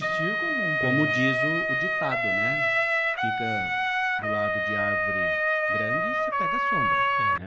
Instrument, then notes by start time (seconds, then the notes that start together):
trumpet
0.00 D#5
2.10 E5
3.16 F#5
4.22 D#5
6.32 C#5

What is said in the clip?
vestir como um como diz o, o ditado, né? Fica do lado de árvore grande, você pega a sombra, Pega.